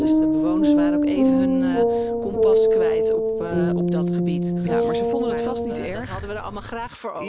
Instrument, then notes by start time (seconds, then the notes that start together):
tuba
0.00 D#4
0.59 D4
1.15 C4
1.73 A#3
2.33 A3
3.51 F3
4.66 A#3